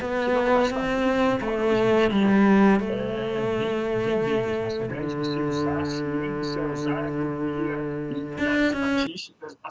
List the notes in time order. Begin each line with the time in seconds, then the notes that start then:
0.00 B3
0.69 C4
1.40 A3
2.10 G3
2.80 A3
4.90 D3
8.38 D4
8.72 C#4